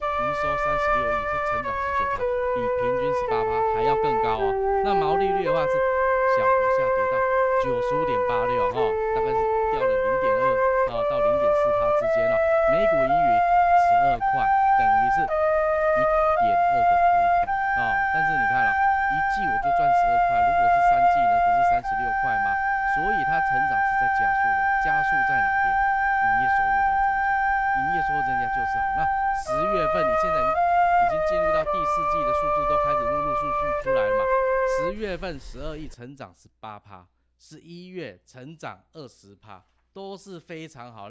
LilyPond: \new Staff \with { instrumentName = "flute" } { \time 4/4 \tempo 4 = 55 d''4. cis''8 b'4 a'4 | g'4 c''2 b'4 | a'4 c''4 d''4 e''4 | f''4 g''4 dis''4 f''4 |
g''2 f''2 | g''1~ | g''2. dis''4 | f''8 dis''8 d''2 c''4 | }